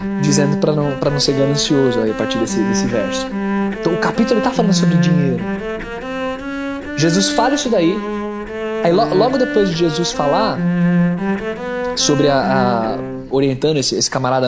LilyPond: \new Staff \with { instrumentName = "cello" } { \time 4/4 \tempo 4 = 145 g2 c'8 b8 a4 | b4 c'4 g4 c'4 | g4 a4 c'4 f4~ | f4 g8 a8 ais8 c'4 cis'8~ |
cis'8 d'2 gis4.~ | gis8 a4 d4 d'4 ais8~ | ais8 c'4 f4. g8 a8 | b4 c'4 g4 c4 | }